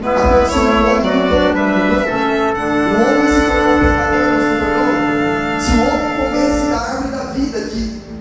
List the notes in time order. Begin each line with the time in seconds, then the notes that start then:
0.00 G#3 B3 E4 B4
0.49 A3 C#5
1.01 F#3 F#4 D5
1.30 D4
1.54 G3 B4 E5
2.05 A3 C#4 A4
2.54 D3 D4 F#5
4.12 F5
6.29 D4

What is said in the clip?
a condição do homem mudou, não mudou? O homem se tornou pecador, não se tornou? Se o homem comesse da árvore da vida, que